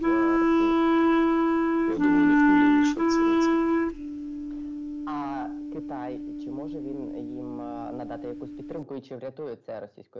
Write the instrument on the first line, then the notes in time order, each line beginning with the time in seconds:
clarinet
0.00 E4
1.96 D4
2.95 E4
3.91 D4